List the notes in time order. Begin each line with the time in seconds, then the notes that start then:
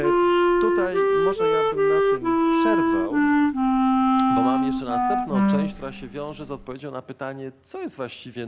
0.00 F4
0.91 G4
1.35 A4
1.74 G4
2.21 E4
3.08 D4
3.51 C4
4.84 B3
5.27 G3